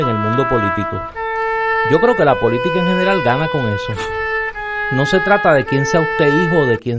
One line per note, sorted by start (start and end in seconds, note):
0.00 1.12 E4
1.14 2.27 A4
2.27 3.95 B4
3.95 4.52 A4
4.53 5.66 G#4
5.66 6.79 A4